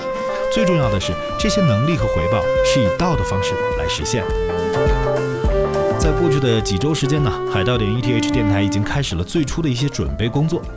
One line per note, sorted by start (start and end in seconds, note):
0.00 1.00 C5
1.01 1.98 D5
1.98 2.98 C5
2.98 3.98 B4
4.00 5.50 A4
5.52 7.01 G4
7.01 7.99 F#4
7.99 8.99 D4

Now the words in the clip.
最重要的是，这些能力和回报是以道的方式来实现的。在过去的几周时间呢，海盗点 ETH 电台已经开始了最初的一些准备工作。